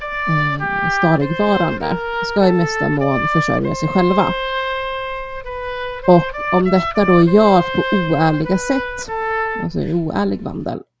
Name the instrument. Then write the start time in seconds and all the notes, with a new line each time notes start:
oboe
0.00 D5
0.58 G4
1.20 C5
1.80 A#4
2.40 A4
3.00 D5
3.63 C5
5.44 B4
6.02 C5
6.33 D5
6.64 E5
6.94 D5
7.26 C5
8.44 B4
9.07 A4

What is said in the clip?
eh, stadigvarande ska i mesta mån försörja sig själva. Och om detta då görs på oärliga sätt, alltså i oärlig vandel,